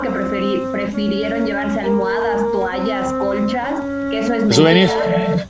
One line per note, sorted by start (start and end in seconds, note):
0.00 0.90 C4
0.92 1.82 C#4
1.82 2.69 A#3
2.69 3.59 C4
3.60 4.49 C#4
4.50 5.38 A3